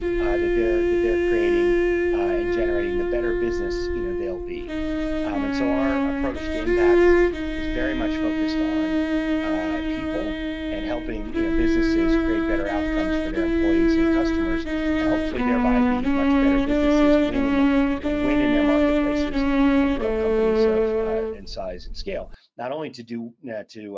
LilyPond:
\new Staff \with { instrumentName = "viola" } { \time 4/4 \tempo 4 = 90 f'1~ | f'2. dis'4 | cis'4. dis'8 f'4 dis'4~ | dis'1~ |
dis'4 e'2 dis'4 | e'2 dis'4 b4 | cis'4 d'4 cis'4 d'4~ | d'4 cis'4 a2 | }